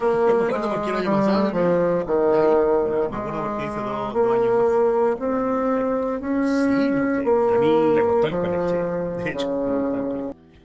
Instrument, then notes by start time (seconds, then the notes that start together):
bassoon
0.00 A#3
0.52 G#3
1.04 G3
1.52 F3
2.06 D#3
3.11 G#3
4.13 A#3
5.19 C4
6.20 C#4
7.24 A#3
8.30 F3
9.32 C#3